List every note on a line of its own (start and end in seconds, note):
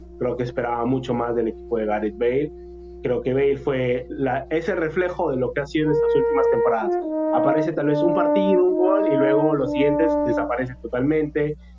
0.00 5.84 F4
5.84 6.78 A#4
6.81 7.01 F4
7.01 7.72 D#4
7.76 8.66 D4
8.66 9.60 D#4
9.60 10.53 D4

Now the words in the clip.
creo que esperaba mucho más del equipo de Gareth Bale, creo que Bale fue la, ese reflejo de lo que ha sido en estas últimas temporadas. Aparece tal vez un partido, un gol y luego los siguientes desaparecen totalmente.